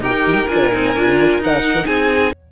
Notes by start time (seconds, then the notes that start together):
0.00 D#4 G4 A#4 G5
0.47 D4 F4 G#5
0.72 C4 D#4
0.95 D4 F4
1.38 D#4 F#5
1.86 C4 G#4 G#5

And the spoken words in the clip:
duplica en algunos casos